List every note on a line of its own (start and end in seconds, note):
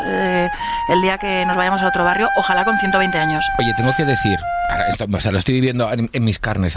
0.00 0.55 G#5
0.58 1.13 A#5
1.17 1.69 G#5
1.69 4.41 G5
4.41 4.94 F5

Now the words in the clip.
Eh, el día que nos vayamos a otro barrio, ojalá con 120 años. Oye, tengo que decir, ahora esto, o sea, lo estoy viviendo en, en mis carnes